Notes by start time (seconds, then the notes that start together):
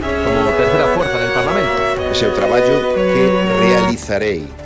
0.00 C#4 G#4 C#5 E5
0.49 B3
0.99 A#3 F#4 F#5
1.48 E5
1.96 B3 D#5
2.49 B4
2.95 F#3 C#5
3.46 A#4